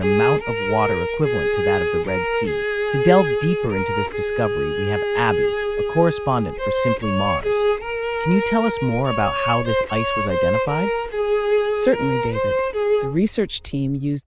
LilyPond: \new Staff \with { instrumentName = "violin" } { \time 4/4 \tempo 4 = 146 gis'4 ais'2 gis'4~ | gis'4 ais'4 gis'2~ | gis'4 ais'4 gis'2~ | gis'1 |
c''4 cis''4 gis'4 ais'4~ | ais'2 cis''4. c''8 | cis''4 c''4 ais'4 gis'4~ | gis'4 ais'4 c''4 gis'4 | }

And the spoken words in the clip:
amount of water equivalent to that of the Red Sea, to delve deeper into this discovery, we have Abby, a correspondent for Simply Mars. Can you tell us more about how this ice was identified? Certainly, David. The research team used